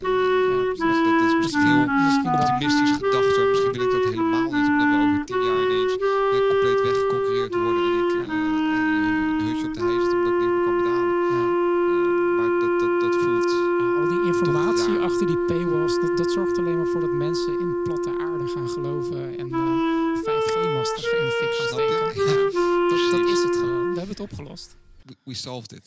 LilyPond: \new Staff \with { instrumentName = "clarinet" } { \time 4/4 \tempo 4 = 80 fis'4 e'4 d'8 cis'8 b8 d'8 | g'4 fis'8 e'8 d'4 fis'4 | g'2 f'4 dis'4~ | dis'4 f'2.~ |
f'1~ | f'1~ | f'2 e'4 a'4 | ais'4 a'8 g'8 f'2 | }